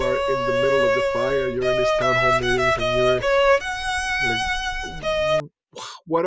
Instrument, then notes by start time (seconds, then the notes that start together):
violin
0.00 C#5
1.62 D#5
2.01 E5
2.42 F#5
2.58 E5
2.78 D#5
3.21 C#5
3.60 F#5
5.02 D#5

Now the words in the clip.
are in the middle of the fire, you're in these town hall meetings, and you're like, what